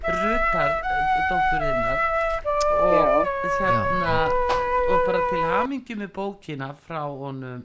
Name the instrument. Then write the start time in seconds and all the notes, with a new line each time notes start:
flute
0.03 E5
0.82 F#5
1.59 E5
2.44 D5
3.24 C#5
4.05 B4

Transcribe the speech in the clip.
Rutar, eh, dótturðinnar og hérna og bara til hamingi með bókina frá honum.